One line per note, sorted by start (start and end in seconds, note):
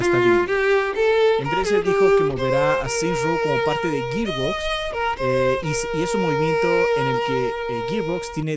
0.00 0.47 F4
0.47 0.94 G4
0.95 1.41 A4
1.44 1.64 A#4
1.64 1.84 G#4
1.84 2.31 G4
2.37 2.84 C5
2.84 4.24 A#4
4.24 4.92 D#5
4.92 5.16 A#4
5.17 5.62 C5
5.62 8.43 A#4